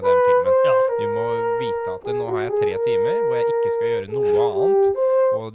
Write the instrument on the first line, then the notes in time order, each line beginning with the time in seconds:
horn
0.02 B4
0.44 C5
0.88 A#4
2.04 G#4
2.28 F#4
2.48 G#4
2.71 A#4
4.08 G#4
4.52 G4
4.94 C5